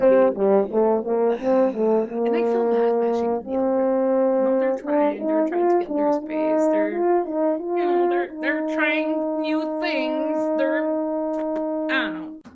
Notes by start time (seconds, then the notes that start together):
0.00 C4
0.34 G3
0.71 A3
1.03 A#3
1.39 C4
1.73 A3
2.07 A#3
3.44 C4
4.82 D4
5.18 D#4
5.50 F4
5.88 D4
6.21 D#4
6.91 F4
7.25 D#4
7.59 F4
8.28 D#4